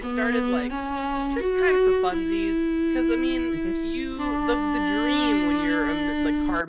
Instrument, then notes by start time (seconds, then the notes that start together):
viola
0.03 B3
0.70 C#4
1.40 F#4
2.12 E4
4.17 D4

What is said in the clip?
started like just kind of for funsies because I mean, mm-hmm. you the the dream when you're a like card